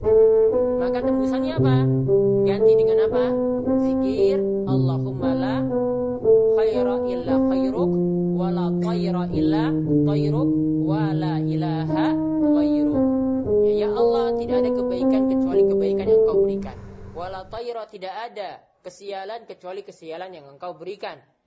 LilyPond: \new Staff \with { instrumentName = "tuba" } { \time 4/4 \tempo 4 = 116 a4 b4 c'4 c4 | g4 a4 b4 c'4 | g4 c4 c'4 b4 | a4 b4 c'4 f4~ |
f2 dis4 d4 | dis2. dis'4 | d'4 c'4 gis4 ais4 | b4 c'4 g4 a8 g8 | }